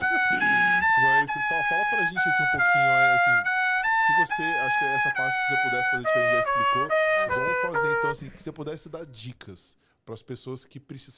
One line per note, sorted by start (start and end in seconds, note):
0.00 0.39 F#5
0.39 0.81 G#5
0.81 1.24 A5
1.27 2.13 G#5
2.15 2.58 F#5
2.58 3.44 F5
3.44 3.83 F#5
3.83 4.26 A5
4.29 5.14 G#5
5.14 6.01 F#5
6.04 6.45 D#5
6.45 6.88 C#5
6.89 7.29 D#5
7.29 7.72 B4
7.74 8.17 A#4